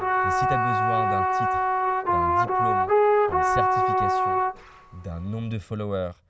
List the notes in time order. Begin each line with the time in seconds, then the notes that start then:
0.00 F#4
2.05 F4
2.47 F#4
2.88 G#4
3.31 F#4